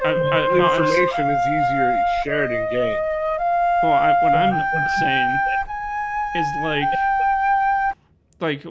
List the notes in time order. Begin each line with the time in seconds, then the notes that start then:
0.00 C5
1.11 F5
2.26 D#5
3.38 F5
4.50 G5
5.67 G#5
6.79 G5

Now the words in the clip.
I, I, information is easier shared and gained. Well, I, what I'm saying is like, like,